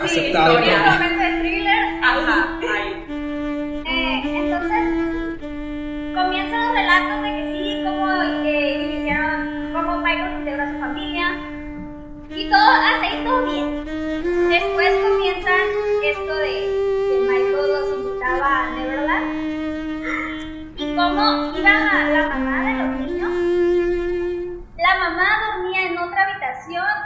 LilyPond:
\new Staff \with { instrumentName = "viola" } { \time 4/4 \tempo 4 = 78 e'1 | d'4 c'8 d'8 e'4 d'4~ | d'1~ | d'1 |
dis'4 d'4 dis'8 f'8 g'4 | gis'4 g'2~ g'8. f'16 | dis'2. d'4 | dis'8 d'8 c'4 f'2 | }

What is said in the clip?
Sí, en ese momento de thriller. Ajá, ahí. Eh, entonces, comienzan los relatos de que sí, cómo eh, iniciaron, cómo Michael se integró a su familia. Y todo, hasta ahí todo bien. Después comienzan esto de que Michael los invitaba a Neverland. Y cómo iba la mamá de los niños. La mamá dormía en otra habitación